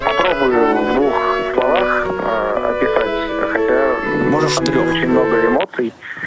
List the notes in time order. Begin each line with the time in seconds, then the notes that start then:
0.00 C#4 A4 C#5 E5
0.25 G#4 B4
0.50 D4 F#4 A4 F#5
0.74 B4
1.01 A#3 C#5 E5
1.52 B3 B4 D5
2.02 F#3 A#4 C#5
2.53 B3 B4 D5
2.81 A3
3.04 G#3 E4 E5
3.27 D5
3.55 A3 A4 C#5
4.04 D3 F#4 B4
4.57 E3 E4 G#4
5.06 A3 A4 C5